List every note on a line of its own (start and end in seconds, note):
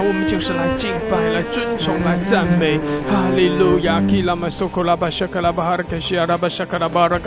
0.00 0.41 D#4
0.43 0.80 C4
0.80 0.99 A#3
0.99 1.40 A3
1.41 1.80 A#3
1.80 1.99 D#3
1.99 2.19 F3
2.23 2.42 G3
2.42 2.62 F3
2.63 2.82 D#3
2.82 3.02 D3
3.02 3.41 C3
3.41 3.82 D3
3.84 4.24 G2